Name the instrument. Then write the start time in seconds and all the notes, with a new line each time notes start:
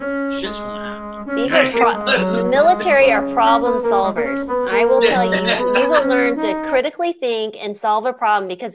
bassoon
0.00 C#4
0.43 G#3
1.26 C#4
1.50 C4
1.72 A#3
1.92 G#3
2.16 F#3
2.53 G#3
2.98 C#3
3.43 C#4
3.62 B3
3.82 A#3
4.02 G#3
4.16 A#3
4.23 C#4
4.47 B3
4.70 A#3
5.13 F#3
5.56 B3
5.97 C#4
6.35 D#4